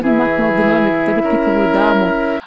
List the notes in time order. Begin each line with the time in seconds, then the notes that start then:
0.00 E3 E4 G#4 E5
1.23 C#4 A#4